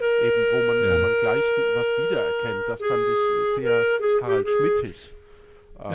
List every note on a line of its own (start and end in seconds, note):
0.00 2.77 A#4
2.79 3.61 G#4
3.62 4.00 A#4
4.00 4.20 G#4
4.26 4.43 G4
4.43 4.84 G#4